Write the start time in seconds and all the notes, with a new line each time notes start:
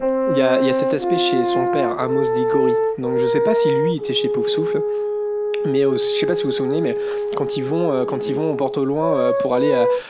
0.00 C4
0.98 F4
1.98 A4
3.02 A#4
3.98 G#4
8.99 C#5
9.50 B4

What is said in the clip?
il y, a, il y a cet aspect chez son père, Amos Diggory. Donc je sais pas si lui était chez Poufsouffle. Mais au- je sais pas si vous vous souvenez, mais quand ils vont, euh, quand ils vont au Porte au Loin euh, pour aller à,